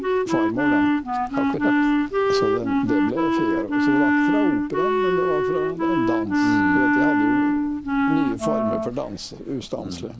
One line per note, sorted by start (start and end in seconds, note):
0.00 0.25 F#4
0.25 0.51 E4
0.54 1.02 D4
1.02 1.29 B3
1.29 1.55 C#4
1.57 2.09 D4
2.10 2.61 G4
2.61 2.84 C#4
2.84 3.10 D4
3.13 3.65 E4
3.68 4.70 D4
4.70 5.74 F#4
5.75 6.26 E4
6.26 7.83 D4
7.83 8.35 C#4
8.38 8.90 A3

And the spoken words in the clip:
farmor, da. akkurat. Så det, det ble Figaro. Så det var ikke fra operaen, men det var fra en dans. Du vet, De hadde jo nye former for dans ustanselig.